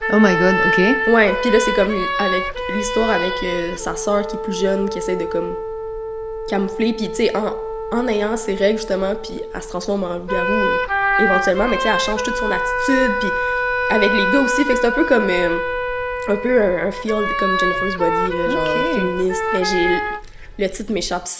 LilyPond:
\new Staff \with { instrumentName = "oboe" } { \time 4/4 \tempo 4 = 95 a'2 b'4 cis''4 | b'2 a'2~ | a'1~ | a'1~ |
a'16 b'4 g'4 c''4 b'8.~ | b'1~ | b'2. cis''4~ | cis''8 a'8 b'4. a'8 gis'4 | }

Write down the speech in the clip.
oh my god ok Ouais, puis là, c'est comme avec l'histoire avec euh, sa sœur qui est plus jeune, qui essaie de comme camoufler, puis tu sais, en, en ayant ses règles justement, puis elle se transforme en loup-garou euh, éventuellement, mais tu sais, elle change toute son attitude, puis avec les gars aussi, fait que c'est un peu comme euh, un peu un, un feel comme Jennifer's Body, là, genre féministe, mais j'ai le titre m'échappe.